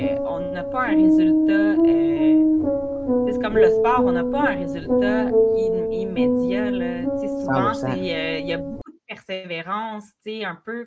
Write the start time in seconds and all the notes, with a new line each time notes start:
0.00 C#4
0.87 D#4
1.74 E4
2.15 D#4
2.63 C#4
3.06 B3
3.53 A3
3.96 B3
4.38 C#4
4.88 B3
5.29 A3
6.16 B3
7.03 C#4